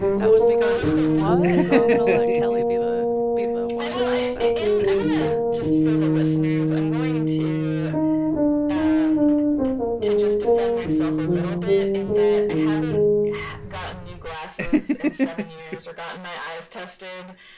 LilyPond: \new Staff \with { instrumentName = "tuba" } { \time 4/4 \tempo 4 = 144 g8 a8 ais4 dis4 f4 | ais1~ | ais4. b4 ais8 gis8 g8 | dis8 ais4 dis2~ dis8~ |
dis2. dis'4 | d'4 dis'4 d'4 c'8 ais8 | gis4 ais4 dis4 f4 | g4 gis4 dis4 gis4 | }